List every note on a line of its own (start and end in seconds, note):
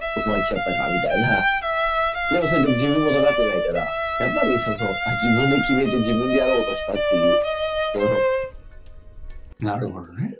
0.00 0.53 E5
0.55 1.08 F5
1.09 1.61 G5
1.61 2.14 E5
2.14 2.41 F5
2.41 2.65 E5
2.65 3.71 D5
3.75 4.77 E5
4.77 5.84 F5
5.84 6.91 D#5
6.94 7.43 D5
7.43 7.96 D#5
7.98 8.51 C5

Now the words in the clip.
ここまで来ちゃったか、みたいな。でもそれで自分ごとになってないから、やっぱりその、あ自分で決めて自分でやろうとしたっていう、その、なるほどね。